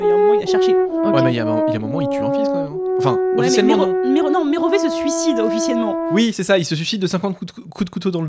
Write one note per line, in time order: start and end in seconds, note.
0.00 0.43 G#4
0.44 0.88 F#4
0.88 1.33 E4
1.34 1.79 D#4
1.82 2.70 C#4
2.70 4.45 F#4
4.45 6.24 E4